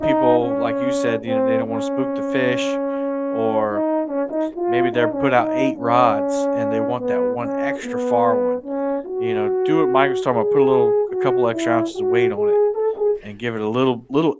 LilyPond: \new Staff \with { instrumentName = "horn" } { \time 4/4 \tempo 4 = 146 dis'4 cis'2 c'4 | cis'1~ | cis'4 dis'4 cis'8 dis'8 f'4 | dis'8 cis'8 dis'4 cis'2~ |
cis'4 b4 cis'4 b4~ | b4 cis'4 fis'2~ | fis'4 gis'2 fis'4 | e'4 fis'4 gis'4 a'8 gis'8 | }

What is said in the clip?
people, like you said, you know, they don't want to spook the fish, or maybe they're put out eight rods and they want that one extra far one. You know, do what was talking about. Put a little, a couple extra ounces of weight on it, and give it a little, little